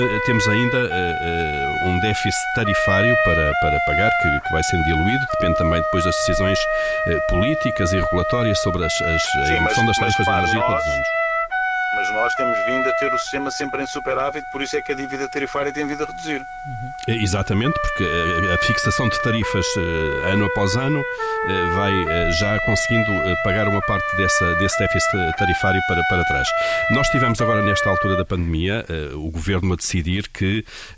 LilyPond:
\new Staff \with { instrumentName = "trumpet" } { \time 4/4 \tempo 4 = 68 b'4 fis''2 dis''4 | f''4 fis''4 dis''2~ | dis''2 e''8 fis''8 g''4 | e''4 fis''4 e''4 fis''4~ |
fis''1 | d''2 b'2 | a'4 e''2 d''4 | e''8 fis''16 g''16 fis''4 e''4 d''4 | }